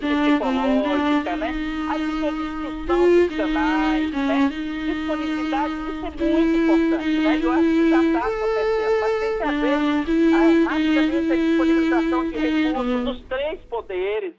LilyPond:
\new Staff \with { instrumentName = "viola" } { \time 4/4 \tempo 4 = 146 d'4 c'4 d'4 dis'4~ | dis'2. f'4 | dis'2 cis'4 dis'4~ | dis'2. e'4~ |
e'4 dis'4 e'2 | a'2. d'4~ | d'8 e'4. dis'4 e'4~ | e'2 dis'4 b4 | }